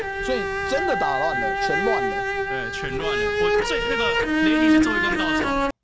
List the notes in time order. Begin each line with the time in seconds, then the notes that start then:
0.00 G4
3.01 G#4
3.62 A#4
4.23 D#4
4.84 F4
5.14 D#4
5.43 C#4